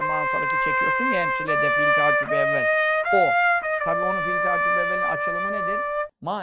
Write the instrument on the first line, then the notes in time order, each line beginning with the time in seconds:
trumpet
0.00 C5
1.47 D5
2.27 D#5
3.04 F5
3.62 D#5
3.79 D5